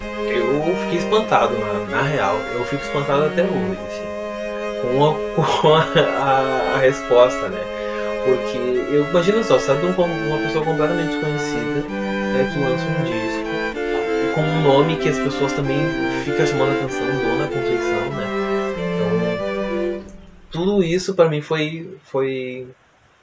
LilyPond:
<<
  \new Staff \with { instrumentName = "violin" } { \time 4/4 \tempo 4 = 96 dis''2. f''4~ | f''4 dis''2.~ | dis''4 e''4 fis''4 e''4 | dis''2 e''2 |
g''4 fis''2 g''4~ | g''4 a''8 g''8 f''2 | e''8 f''8 g''4 f''4 g''4 | f''4 e''4 d''2 | }
  \new Staff \with { instrumentName = "violin" } { \time 4/4 c''4 ais'8 c''4. cis''4~ | cis''2 c''2~ | c''4 cis''4 dis''4 cis''4 | c''2 cis''2~ |
cis''4 a'2 b'4 | c''4. b'8 a'4 g'4~ | g'4 c''8 ais'8 a'4 g'4 | a'8 b'8 c''2 b'4 | }
  \new Staff \with { instrumentName = "viola" } { \time 4/4 gis'4 ais'4 gis'2 | ais'2 gis'2~ | gis'2 a'4 gis'4~ | gis'2. a'4 |
e'4 d'2. | e'2 f'8 e'8 d'4 | c'8 d'8 e'4 f'8 e'8 d'8 e'8 | f'4 g'4 a'4 g'8 f'8 | }
  \new Staff \with { instrumentName = "cello" } { \time 4/4 gis4 g4 gis4 cis'8 c'8 | ais8 gis8 fis4 gis2~ | gis4 cis'4 c'4 cis'4 | gis2 cis'2 |
a4 d'4 d4 g4 | e4 a4 d'8 c'8 b4 | c'4 c4 d'8 c'8 b4 | a4 g4 f4 g4 | }
>>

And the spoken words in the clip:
eu fiquei espantado, na, na real. Eu fico espantado até hoje, assim. Com a, com a, a, a resposta, né? Porque eu imagino só, sai de um, uma pessoa completamente desconhecida, aí tu lança um disco com um nome que as pessoas também ficam chamando a atenção, Dona Conceição, né? Então, tudo isso para mim foi foi